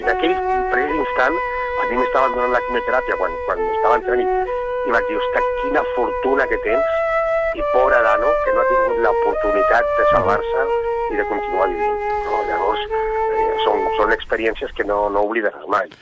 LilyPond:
\new Staff \with { instrumentName = "flute" } { \time 4/4 \tempo 4 = 135 fis'2 b'2~ | b'1 | a'4 fis'4 b'2~ | b'2. e''4~ |
e''4 d''2 c''4 | ais'4 dis''4 d''4 ais'4~ | ais'4 gis'2.~ | gis'4 a'2. | }